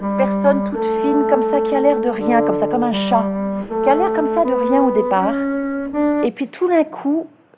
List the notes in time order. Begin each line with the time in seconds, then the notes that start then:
0.00 G3
0.72 A3
2.18 D3
2.91 G3
3.68 A3
4.42 B3
5.15 C#4
5.92 D4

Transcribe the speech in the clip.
personne toute fine, comme ça, qui a l'air de rien, comme ça, comme un chat, qui a l'air comme ça de rien au départ, et puis tout d'un coup,